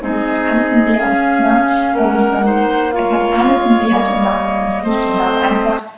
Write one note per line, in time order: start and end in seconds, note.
0.00 0.97 C4
0.00 0.97 D#4
0.00 1.96 G#4
0.00 0.99 D#5
0.98 1.92 C#4
0.98 2.43 C#4
0.98 1.96 F5
1.92 3.37 A#3
1.92 2.45 A#4
1.92 2.91 F#5
2.43 2.92 D#4
2.43 2.94 C5
2.91 3.88 F4
2.91 4.83 C#5
2.91 3.88 F5
3.41 3.89 G#3
3.88 4.84 G3
3.88 4.85 A#3
3.88 5.79 D#5
4.83 5.79 A3
4.83 5.79 C4
4.83 5.79 C5